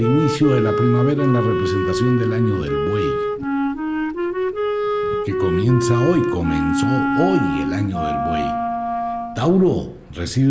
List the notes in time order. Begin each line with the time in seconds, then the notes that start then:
0.00 A4
0.39 G#4
1.15 F#4
2.64 G#4
3.38 C#4
3.74 D#4
4.14 F4
4.31 F#4
4.52 G#4
5.27 F#4
5.65 F4
6.38 C#4
7.90 A#3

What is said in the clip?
inicio de la primavera en la representación del año del buey que comienza hoy, comenzó hoy el año del buey. Tauro, recibe